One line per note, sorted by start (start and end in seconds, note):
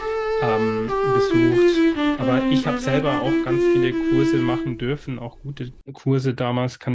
0.00 0.88 A4
0.88 1.30 G4
1.30 1.52 E4
1.52 1.74 F4
1.74 1.95 E4
1.95 2.17 D4
2.18 2.62 C4
2.63 2.82 B3
2.82 3.04 C4
3.04 3.24 D4
3.24 3.46 E4
3.48 3.91 F4
3.91 4.79 E4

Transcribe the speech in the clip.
ähm, besucht. Aber ich habe selber auch ganz viele Kurse machen dürfen, auch gute Kurse damals, kann